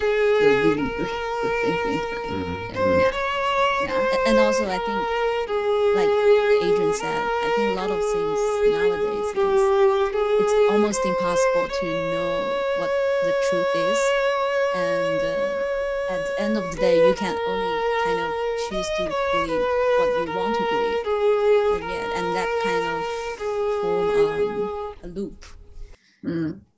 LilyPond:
\new Staff \with { instrumentName = "violin" } { \time 4/4 \tempo 4 = 77 gis'4 ais'2~ ais'8 c''8 | cis''4 c''4 ais'4 gis'4~ | gis'4 ais'4 gis'2 | g'4 gis'4 c''4 cis''4~ |
cis''1~ | cis''4. b'8 ais'2 | dis''8 cis''8 b'4 ais'4 gis'4 | ais'2 gis'2 | }